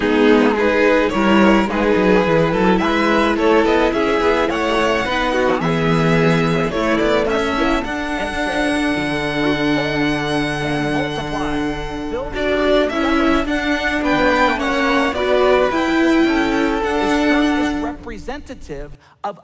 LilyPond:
<<
  \new Staff \with { instrumentName = "violin" } { \time 4/4 \tempo 4 = 107 gis'4 b'4 cis''4 b'4~ | b'4 e''4 cis''8 dis''8 e''4 | fis''2 e''2 | cis''8 d''8 e''4 fis''2~ |
fis''1~ | fis''2 d''4 e''4 | fis''4 g''4 fis''4 d''4 | g''2 fis''2 | }
  \new Staff \with { instrumentName = "violin" } { \time 4/4 dis'4 gis'4 ais'4 gis'4~ | gis'8 a'8 b'4 a'4 gis'4 | cis''4 b'8 fis'8 gis'2 | e'4 a'2.~ |
a'1~ | a'1~ | a'4 b'4 cis''4 b'4~ | b'4 a'2. | }
  \new Staff \with { instrumentName = "viola" } { \time 4/4 b4 dis'4 e'4 dis'4 | e'1~ | e'4 dis'4 b2 | a4. e'8 d'2~ |
d'1~ | d'2 fis'4 e'4 | d'2 cis'4 fis'4 | e'2 d'2 | }
  \new Staff \with { instrumentName = "cello" } { \time 4/4 gis2 g4 gis8 fis8 | e8 fis8 gis4 a8 b8 cis'8 b8 | a4 b4 e2 | a8 b8 cis'4 d'2 |
d1~ | d2 d'4 cis'4 | d'4 b4 ais4 b4 | e'4 cis'4 d'2 | }
>>